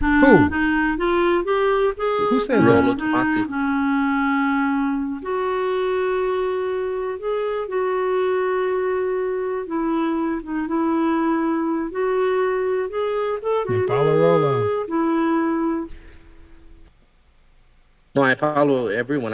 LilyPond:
\new Staff \with { instrumentName = "clarinet" } { \time 4/4 \tempo 4 = 121 d'4 dis'4 f'4 g'4 | gis'4 cis'4 dis'4 cis'4~ | cis'2~ cis'8 fis'4.~ | fis'2~ fis'8 gis'4 fis'8~ |
fis'2.~ fis'8 e'8~ | e'4 dis'8 e'2~ e'8 | fis'2 gis'4 a'8 fis'8 | gis'2 e'2 | }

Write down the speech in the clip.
Who? Who says that? Rollo Tomassi. Then follow Rollo. No, I follow everyone.